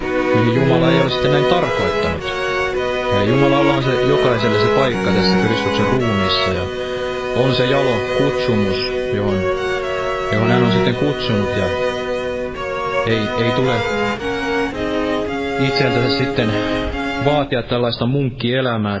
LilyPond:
<<
  \new Staff \with { instrumentName = "violin" } { \time 4/4 \tempo 4 = 110 b'4. cis''8 dis''4 e''4 | fis''4 dis''4 cis''4 dis''4 | e''4 fis''2 e''4 | dis''1~ |
dis''4 cis''8 fis''8 e''2 | dis''2. cis''4 | dis''4 f''4 fis''4 dis''4 | f''2 dis''4 f''4 | }
  \new Staff \with { instrumentName = "violin" } { \time 4/4 fis'4 gis'8 ais'8 b'2 | cis''4 b'4 gis'8 ais'8 b'4~ | b'4 ais'4 b'4 cis''4 | b'1~ |
b'4 cis''2 ais'4 | b'2. cis''4 | b'2 ais'4 gis'4~ | gis'1 | }
  \new Staff \with { instrumentName = "viola" } { \time 4/4 dis'4 e'4 fis'4 gis'4 | fis'2 e'4 fis'4 | gis'4 cis'2 fis'4~ | fis'1~ |
fis'1~ | fis'1~ | fis'4 gis'4 cis'4 dis'4 | cis'2 dis'4 cis'4 | }
  \new Staff \with { instrumentName = "cello" } { \time 4/4 b4 e4 b4 ais8 gis8 | ais4 b4 cis'4 b8 a8 | gis4 fis4 gis4 ais4 | b1~ |
b4 ais2 fis4 | b2. ais4 | b4 ais8 gis8 ais4 c'4 | cis'2 c'4 cis'4 | }
>>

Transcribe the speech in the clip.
mihin Jumala ei ole sitten näin tarkoittanut. Eli Jumalalla on se jokaiselle se paikka tässä Kristuksen ruumiissa ja on se jalo kutsumus, johon, johon hän on sitten kutsunut ja ei, ei tule itseänsä sitten vaatia tällaista munkkielämää